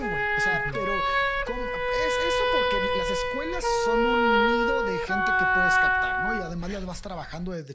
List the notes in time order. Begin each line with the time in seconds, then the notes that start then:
0.00 G#4
0.73 C#5
1.46 B4
3.62 A#4
5.08 F#4